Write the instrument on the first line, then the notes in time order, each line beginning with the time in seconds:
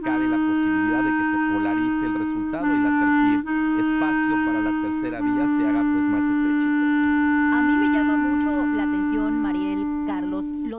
clarinet
0.00 D#4
2.58 D4
3.42 D#4
5.15 D4